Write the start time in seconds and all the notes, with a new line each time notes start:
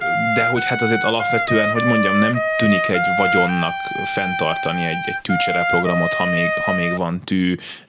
0.00 F5
0.55 F#5
1.19 F5
1.47 D#5
1.74 D5
2.33 D#5
2.93 F5
3.48 G5
5.28 F5
5.84 D#5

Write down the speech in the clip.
de hogy hát azért alapvetően, hogy mondjam, nem tűnik egy vagyonnak fenntartani egy, egy tűcsere programot, ha még, ha még van tű,